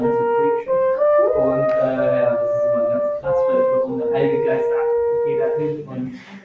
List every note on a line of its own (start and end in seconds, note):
0.00 0.65 A#4
0.66 0.97 C5
0.97 1.27 D5
1.27 1.91 D#5
1.95 3.23 D5
3.23 3.88 C5
3.88 5.80 A#4